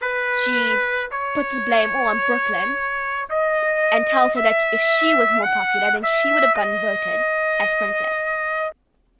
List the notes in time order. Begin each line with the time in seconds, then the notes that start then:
0.00 B4
1.11 C#5
3.29 D#5
4.35 E5
5.42 F#5
6.02 E5
6.54 D#5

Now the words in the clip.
She puts the blame all on Brooklyn and tells her that if she was more popular, then she would have gotten voted as princess.